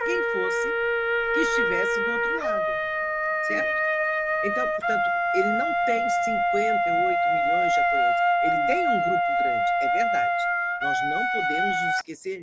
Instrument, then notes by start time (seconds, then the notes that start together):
trumpet
0.00 A#4
2.40 D#5
4.81 F5
10.81 F#5